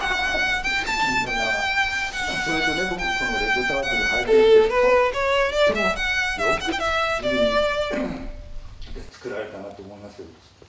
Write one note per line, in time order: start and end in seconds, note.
0.00 0.63 F#5
0.63 0.84 G5
0.86 1.26 A5
1.26 2.11 G5
2.12 2.97 F#5
2.98 3.82 G5
3.82 4.24 F#5
4.26 4.69 A4
4.69 5.12 B4
5.13 5.51 C#5
5.51 5.73 D5
5.75 5.96 E5
5.96 6.38 F#5
6.38 6.59 E5
6.60 6.71 F#5
6.72 6.79 G5
6.79 7.22 E5
7.22 8.07 D5